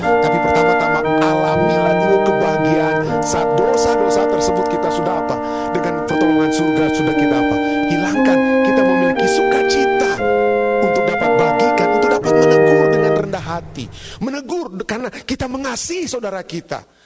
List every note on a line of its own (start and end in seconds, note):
0.00 1.03 A#3
0.00 1.02 D4
0.00 8.15 A#4
0.00 1.03 F5
1.02 1.54 D#3
1.02 3.05 D#4
1.02 3.06 G5
1.54 2.04 F3
2.04 2.54 G3
2.54 3.05 D#3
3.05 6.10 A#3
3.05 6.10 D4
3.05 6.08 F5
6.08 11.18 D#4
6.08 7.12 D#4
6.08 8.11 G5
7.13 8.14 D4
8.13 9.14 C4
8.13 9.15 C5
8.13 9.14 G#5
9.14 10.16 A#3
9.14 10.17 G4
9.14 10.17 G5
10.17 11.18 G#3
10.17 11.19 C5
10.17 12.20 F5
11.18 12.20 A#3
11.18 12.22 D4
11.18 11.71 A#4
11.73 12.23 G#4
12.21 13.23 D#3
12.21 13.24 A#3
12.21 13.25 G4
12.21 13.24 D#5